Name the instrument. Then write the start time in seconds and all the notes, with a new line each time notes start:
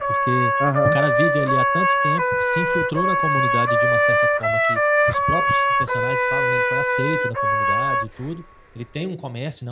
trumpet
0.00 C#5
0.74 D5
1.46 C#5
2.18 B4
2.94 C#5
3.66 D5
4.42 E5
4.75 D5
5.13 C#5
5.87 B4
7.35 C#5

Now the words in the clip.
Porque Aham. o cara vive ali há tanto tempo, se infiltrou na comunidade de uma certa forma que os próprios personagens falam, né? Ele foi aceito na comunidade e tudo. Ele tem um comércio, né?